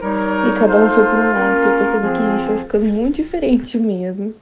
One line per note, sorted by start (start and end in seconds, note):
0.00 0.68 G3
0.00 1.33 D#4
0.00 0.67 A#4
0.00 0.67 C#5
0.67 1.36 A3
0.67 2.67 F4
0.67 1.33 C5
1.33 2.01 A#3
1.33 2.00 C#4
1.33 1.99 A#4
2.00 2.68 F3
2.00 2.66 C4
2.00 2.68 G#4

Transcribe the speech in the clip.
E cada um foi para um lado, porque eu percebi que a gente foi ficando muito diferente mesmo.